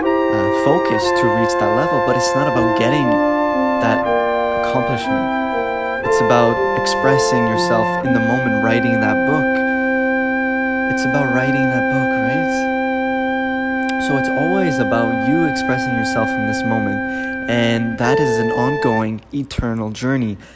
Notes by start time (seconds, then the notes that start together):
0.00 E4 G4 C5 A#5
1.00 F4 A5
2.54 E4
3.02 D4 D5
3.53 C4
4.04 A#3 G5
5.00 C4 E4 C5
5.51 A#3
6.03 A3 F4 A5
6.55 G3
7.01 A3
7.52 F3
8.04 C4 E4 G5
18.02 A3 A5